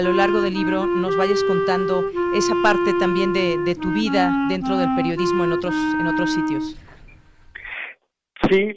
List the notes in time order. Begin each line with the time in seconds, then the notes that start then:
0.00 F4
0.51 D#4
0.78 F4
1.05 G4
2.12 F4
3.76 D#4
4.02 C#4
4.58 C4
5.14 F4
5.63 D#4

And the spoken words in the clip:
lo largo del libro nos vayas contando esa parte también de, de tu vida dentro del periodismo en otros en otros sitios? Sí,